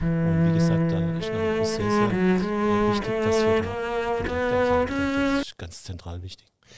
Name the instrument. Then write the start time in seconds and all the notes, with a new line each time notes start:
cello
0.01 E3
1.20 A3
1.79 G#3
2.11 F#3
2.41 G#3
3.03 A3
3.63 A#3
4.27 B3
4.88 C#4